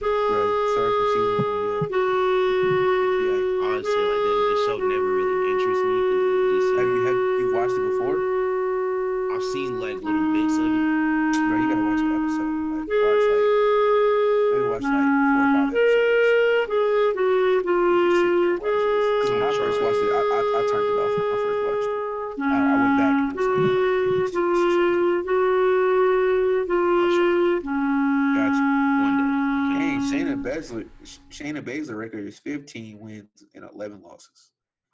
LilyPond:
\new Staff \with { instrumentName = "clarinet" } { \time 4/4 \tempo 4 = 63 gis'2 fis'2 | gis'4 fis'2.~ | fis'2~ fis'8 dis'4.~ | dis'4. gis'2 cis'8~ |
cis'8 ais'4 gis'8 fis'8 f'4 gis'8~ | gis'2.~ gis'8 cis'8~ | cis'8 fis'4 f'4 fis'4. | f'4 cis'2. | }